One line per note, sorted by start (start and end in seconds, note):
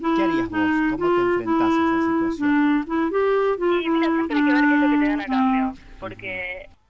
0.00 0.48 E4
0.49 0.97 D#4
0.97 1.43 F4
1.43 2.37 E4
2.37 2.84 D4
2.87 3.10 E4
3.10 3.58 G4
3.58 3.81 F4
3.81 4.28 E4
4.28 5.23 D4
5.24 5.72 C4